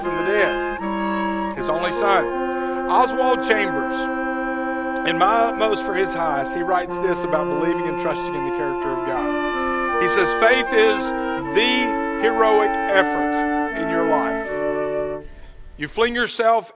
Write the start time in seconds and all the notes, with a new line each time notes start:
0.00 G#3 F4 C5 G#5
0.77 G3 E4 C#5 A#5
1.54 G#3 F4 C5 G#5
1.93 A#3
2.30 C4 G5
3.07 E4
6.86 F3 F4 A5
8.39 F4
8.79 E4
9.15 D4 D5
9.52 C4
9.87 A#3 G5
10.65 C4 E4 C5
11.03 A#4
11.40 C#4 A4 A5
12.19 G5
12.93 D4 F#5
13.69 A3 C#4 E5
14.44 D3 F#4 D5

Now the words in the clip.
from the dead, his only son. Oswald Chambers, in My Utmost for His Highest, he writes this about believing and trusting in the character of God. He says, Faith is the heroic effort in your life. You fling yourself